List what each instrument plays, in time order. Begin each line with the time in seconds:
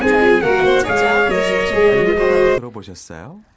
0.00 tuba C4, viola D#4, violin G#4, trumpet G#5
0.20 viola F4
0.41 tuba A#3, viola F#4, violin A#4, trumpet F#5
0.65 violin C5
0.83 tuba G#3, viola G#4, violin C#5, trumpet F5
1.27 tuba F#3, viola A#4, trumpet D#5
1.72 tuba G#3, viola G#4
1.95 viola F#4
2.05 viola F4
2.16 viola F#4, violin C5